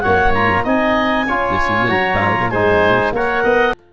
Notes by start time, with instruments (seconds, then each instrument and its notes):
0.00 tuba A#3, trombone F#4, oboe C#5, clarinet F#5
0.33 trombone F4, clarinet A#5
0.64 tuba C4, trombone D#4, oboe D#5, clarinet G#5
1.27 tuba C#4, trombone F4, oboe C#5
1.88 tuba F#3, trombone F#4, clarinet A#5
2.19 trombone F4
2.49 tuba G#3, trombone D#4, oboe C5, clarinet G#5
3.12 tuba A#3, trombone A#4, oboe C#5, clarinet F#5
3.43 tuba B3, oboe D#5